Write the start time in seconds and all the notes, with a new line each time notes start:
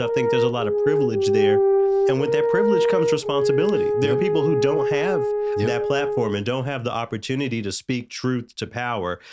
0.00 A#4
0.57 G#4
1.11 G4
2.16 A#4
3.22 G#4